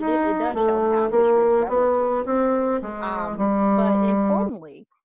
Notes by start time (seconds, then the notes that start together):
0.00 D#4
0.54 A3
1.10 A#3
1.68 B3
2.25 C4
2.82 G#3
3.37 G3